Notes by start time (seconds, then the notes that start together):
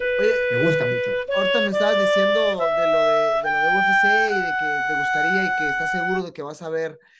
0.00 B4
1.28 C#5
1.71 D5
2.58 E5
3.43 G5
4.29 F#5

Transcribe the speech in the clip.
Oye, Me gusta mucho. ahorita me estabas diciendo de lo de, de lo de UFC y de que te gustaría y que estás seguro de que vas a ver